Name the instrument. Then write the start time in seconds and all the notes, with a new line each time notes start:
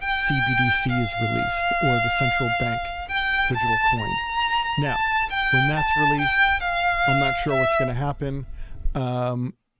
violin
0.00 G5
0.89 F5
3.08 G5
3.54 A5
3.98 A#5
4.85 A5
5.29 G5
5.76 A5
6.18 G5
6.60 F5
7.49 E5